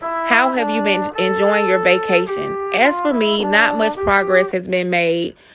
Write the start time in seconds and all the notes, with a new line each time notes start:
0.01 E4
0.57 D4
1.13 A4
2.26 G4
2.82 F4
3.10 E4
3.41 D4
3.96 G4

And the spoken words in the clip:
How have you been enjoying your vacation? As for me, not much progress has been made